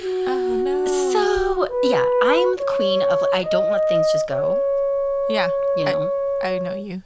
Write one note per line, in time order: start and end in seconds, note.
0.00 1.69 F#4
1.69 2.54 B4
2.57 3.42 C#5
3.42 4.28 D#5
4.29 6.86 C#5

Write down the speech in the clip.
Oh no. So, yeah, I'm the queen of. I don't let things just go. yeah. You I- know. I, know you.